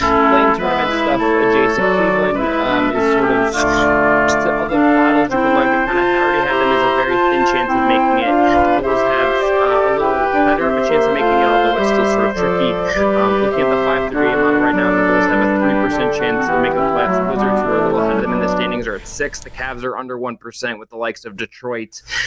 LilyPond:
<<
  \new Staff \with { instrumentName = "flute" } { \time 4/4 \tempo 4 = 102 a'4 e''4 cis''4 d''4 | e''2 d''2 | f''4 g''4 a''4 ais''4 | a''4 g''4 f''4 e''4 |
d''4 g''4 e''4 f''4 | e''4 d''2 e''4 | a'4 d''4 b'4 a'4 | g'4 fis'4 e'4 d'4 | }
  \new Staff \with { instrumentName = "oboe" } { \time 4/4 e'4 b'4 a'2 | b'4 a'8 g'8 f'2 | a'4 c''2.~ | c''2~ c''8 b'8 c''4~ |
c''8 a'8 b'4 c''2~ | c''2 b'4 c''4 | fis'4 a'4. g'4 fis'8~ | fis'8 e'4 d'4 cis'8 d'4 | }
  \new Staff \with { instrumentName = "clarinet" } { \time 4/4 cis'4 b8 e'4. fis'4 | e'8 d'8 cis'4 a2 | d'4 e'4 f'4 g'4 | f'4 e'4 f'4 g'4~ |
g'2. f'4 | g'4 a'4 g'2 | d'2.~ d'8. c'16 | b8 cis'16 b16 a8 b8 e8 a16 g16 fis4 | }
  \new Staff \with { instrumentName = "bassoon" } { \time 4/4 a4 gis4 a4 fis4 | gis4 a4 d2 | d'4 c'4 f'4 e'4 | f'4 c'4 d'4 e'8 f'8 |
g'4 e'8 d'8 c'8 ais8 a4 | g4 f4 g4 c4 | d4 fis4 g4 d4 | e4 fis8 g8 a4 b,4 | }
>>